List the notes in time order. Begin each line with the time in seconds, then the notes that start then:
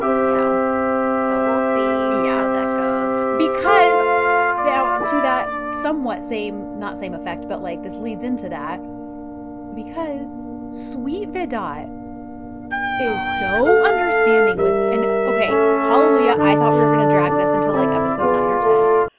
0.00 C4 G4 C5 E5
3.63 A3 F4 F5
4.54 A#3 A#4 D5
5.02 E4
5.45 D4
5.91 F5
12.70 G5
13.63 A3 A4 F5
14.56 G3 A#4 E5
15.46 A3 C#4 A4
16.34 D3 D4 D5
17.28 D4
17.72 C4 E4
18.18 B3 F4 G#4
18.61 A3 A4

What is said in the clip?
Yeah. So, So we'll see Yeah. how that goes. because uh, now to that somewhat same not same effect but like this leads into that because sweet vedat is Oh, so understanding with and okay hallelujah i thought we were going to drag this until like episode 9 or 10